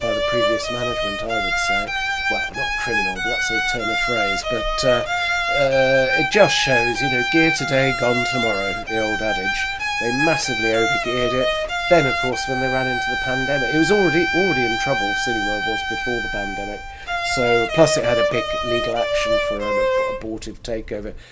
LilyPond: \new Staff \with { instrumentName = "violin" } { \time 4/4 \tempo 4 = 95 d''4 dis''4 f''4 g''4 | gis''4 fis''4 f''4 dis''4 | f''4 g''4 gis''4 g''4 | f''2 g''4. gis''8~ |
gis''8 g''8 f''8 dis''4 f''4 g''8~ | g''1~ | g''2. f''4 | dis''8 d''8 dis''4 d''4 c''4 | }